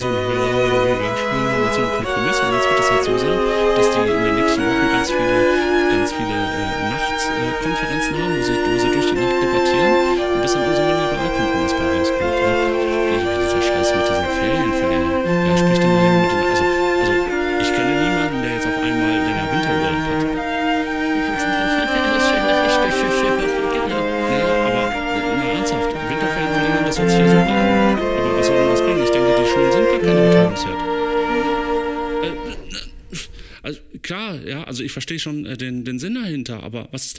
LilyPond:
<<
  \new Staff \with { instrumentName = "violin" } { \time 4/4 \tempo 4 = 59 dis''4 e''4 fis''8 e''8 dis''4 | e''8 fis''8 gis''4 g''4. gis''8 | ais''4 a''4 g''2 | f''8 g''2~ g''8 a''4~ |
a''4 f''4 g''2 | f''8 g''2. f''8~ | f''4. g''4 f''4 dis''8~ | dis''8 d''8 c''8 d''8 ais'2 | }
  \new Staff \with { instrumentName = "violin" } { \time 4/4 b'2 cis''4 gis'4~ | gis'8 ais'8 b'8 ais'2~ ais'8~ | ais'4 c''4 d''4 c''4~ | c''4 d''4 c''2~ |
c''4 ais'2.~ | ais'4. d''4 g'4 c''8~ | c''8 ais'2 a'8 b'8 c''8~ | c''8 ais'4 a'8 ais'2 | }
  \new Staff \with { instrumentName = "viola" } { \time 4/4 fis'4 gis'4 fis'4. gis'8 | e'4 f'4 dis'2 | f'2. e'4 | f'2 e'4 f'4~ |
f'2 dis'2~ | dis'4. d'4 dis'4.~ | dis'8 d'4 dis'8 d'8 c'4 f'8~ | f'2 d'2 | }
  \new Staff \with { instrumentName = "cello" } { \time 4/4 b4 gis4 ais4 c'4 | cis'4 d'4 dis'2 | d'4 c'4 ais2 | a4 ais4 c'4 f4 |
f'4 d'4 dis'4 dis4 | dis'4 d'8 c'8 b8 c'8 ais8 gis8~ | gis8 ais4 dis4 f8 g8 a8~ | a8 ais4 f8 ais2 | }
>>